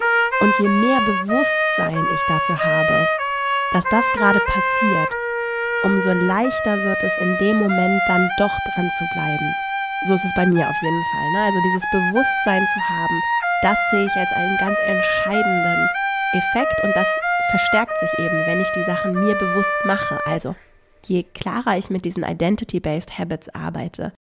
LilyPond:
\new Staff \with { instrumentName = "trumpet" } { \time 4/4 \tempo 4 = 94 ais'8 c''8 cis''4 dis''4 cis''4 | dis''4 cis''4 c''8 ais'8 c''4 | ais'2 dis''2 | f''4 g''2.~ |
g''8 gis''8 ais''4. gis''8 g''8 gis''8 | ais''4 f''4 g''4 dis''4 | f''4 g''4 dis''4 f''4 | dis''2 d''2 | }